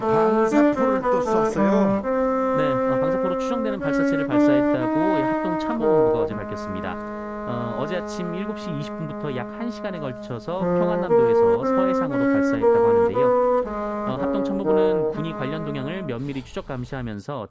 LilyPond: \new Staff \with { instrumentName = "bassoon" } { \time 4/4 \tempo 4 = 119 a4 d'8 c'8 b8 a8 g4 | c'2.~ c'8 cis'8~ | cis'8 d'4 dis'2 dis8~ | dis8 gis2.~ gis8~ |
gis1~ | gis4 f4 ais4 c'4 | cis'4 ais4 b4 gis4 | cis4 dis4 gis2 | }